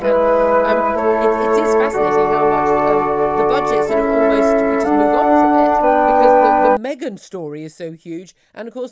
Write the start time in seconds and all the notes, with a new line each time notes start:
0.00 G#3 E4 B4
0.94 A3 A4 C#5
1.93 D3 F#4 D5
3.88 C#4 E4 E5
4.84 D4 F#5
5.80 B3 B4 G5